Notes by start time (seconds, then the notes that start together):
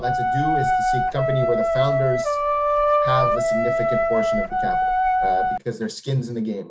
0.00 F#5
1.13 E5
2.24 D5
3.35 E5
4.48 F#5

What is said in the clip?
That's a do is to see a company where the founders have a significant portion of the capital uh, because their skin's in the game.